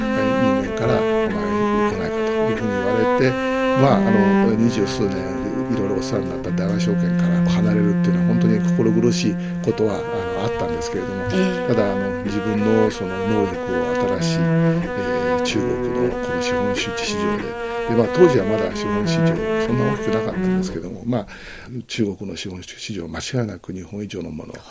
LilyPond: \new Staff \with { instrumentName = "cello" } { \time 4/4 \tempo 4 = 93 c'4 a4 gis4 a4 | b4 c'4 g4 c4~ | c2 f2~ | f2. ais4~ |
ais4 b2 ais8 b8 | ais4 b4 e4 b4 | b,4 b4 ais8 gis8 ais4 | b8 a8 gis8 e8 a8 gis8 a8 fis8 | }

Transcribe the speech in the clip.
人間から「お前来ないか」というふうに言われて、まあ、あの二十数年いろいろお世話になった大和証券から離れるっていうのは本当に心苦しいことはあのあったんですけれども、えー、ただあの自分のその能力を新しいえー、中国のこの資本主義市場で。で、まあ、当時はまだ資本市場そんな大きくなかったんですけども、まあ、中国の資本主義市場間違いなく日本以上のもの